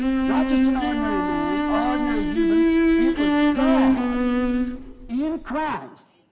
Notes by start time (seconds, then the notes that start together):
0.00 C4
0.80 D4
2.36 E4
3.17 D4
3.55 C4
3.96 B3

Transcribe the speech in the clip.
not just an ordinary man, ordinary human. It was God in Christ.